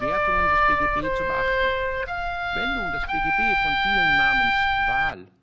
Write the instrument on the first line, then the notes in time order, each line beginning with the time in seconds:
oboe
0.00 D5
1.02 C5
2.07 F5
3.08 G5